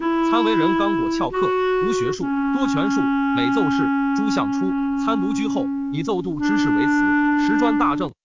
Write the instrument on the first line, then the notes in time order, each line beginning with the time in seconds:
clarinet
0.00 E4
1.29 F#4
2.17 C#4
6.37 D4